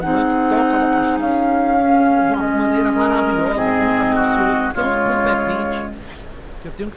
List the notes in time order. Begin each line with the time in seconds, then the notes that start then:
0.00 C4 D#4 G#4 F#5
1.19 C#4 F5
1.78 C#4
2.37 G#3 D#5
2.95 A#4
3.54 G#2 C4 G#4
4.15 F#4
4.73 C#3 G#3 F4 C#5